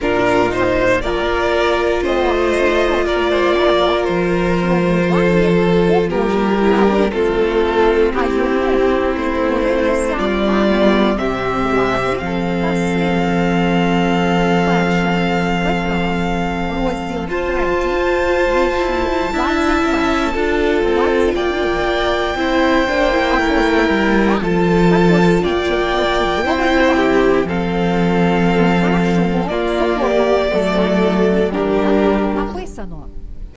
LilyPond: <<
  \new Staff \with { instrumentName = "violin" } { \time 4/4 \tempo 4 = 59 ais'8 c''8 d''4 dis''4 d''4 | c''2 ais'4 a'4 | g'4 c''4 d''4 e''4 | f''1~ |
f''4 a''2.~ | a''4 g''2. | a''4 g''2 f''4~ | f''4 d''2 ais'4 | }
  \new Staff \with { instrumentName = "violin" } { \time 4/4 f'4 ais'4 c''4 ais'16 c''16 ais'8~ | ais'4 a'4 g'4 f'4 | e'2 f'4 g'4 | a'1~ |
a'4 c''2 e''4 | a'4 d''4 c''4 ais'4 | a'4 d''4 c''8 g'8 a'4~ | a'4 f'8 g'8 a'4 g'4 | }
  \new Staff \with { instrumentName = "viola" } { \time 4/4 d'8 dis'8 f'2.~ | f'2~ f'8 e'16 d'16 c'4~ | c'2~ c'8 b8 c'4~ | c'1~ |
c'4 f'2 e'4 | f'2 e'8 d'16 e'4~ e'16 | f'2 e'4 c'4~ | c'4 ais4 a4 d'4 | }
  \new Staff \with { instrumentName = "cello" } { \time 4/4 ais,4 ais4 a4 ais4 | f2 g4 a4 | c'4 a4 g4 c4 | f1~ |
f4 f'4. e'8 d'8 cis'8 | d'8 c'8 ais4 c'8 ais8 a8 g8 | f4 ais4 c'4 f4~ | f4 ais4 fis4 g4 | }
>>